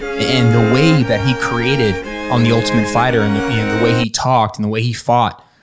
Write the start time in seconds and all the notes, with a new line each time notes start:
0.00 C#4 G#4 F5
0.53 C4
1.00 A#3 A#4 G5
2.03 G#3 D#4 C5 G#5
3.06 A#3 C#4 A#4 F#5
3.56 C4 D#4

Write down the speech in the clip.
and the wave that he created on the Ultimate Fighter and the and the way he talked and the way he fought,